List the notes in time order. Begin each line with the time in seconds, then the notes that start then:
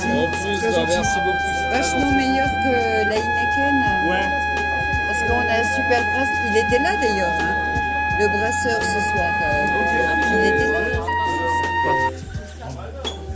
0.00 G#5
1.02 G5
3.13 G#5
11.06 A#5